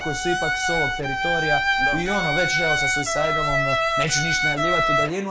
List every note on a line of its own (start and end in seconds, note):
0.00 1.02 F#5
1.03 2.04 G5
2.05 3.05 F#5
3.05 4.07 E5
4.08 4.56 F#5
4.56 5.07 E5